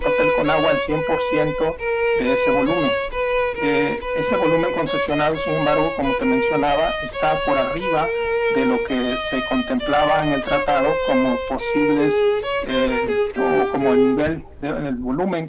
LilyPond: \new Staff \with { instrumentName = "violin" } { \time 4/4 \tempo 4 = 135 b'4 cis''4 b'2 | ais'4 b'4 cis''4 b'4 | ais'4 b'2 cis''8 dis''8 | cis''4. b'8 ais'4 dis''4 |
cis''4. b'8 ais'2 | dis''2 d''4 dis''8 cis''8 | c''2 ais'4 gis'4 | cis''8 c''8 ais'8 gis'8 g'4 gis'4 | }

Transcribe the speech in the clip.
papel con agua el 100% de ese volumen. Eh, ese volumen concesionado, sin embargo, como te mencionaba, está por arriba de lo que se contemplaba en el tratado como posibles eh, o como el nivel, del volumen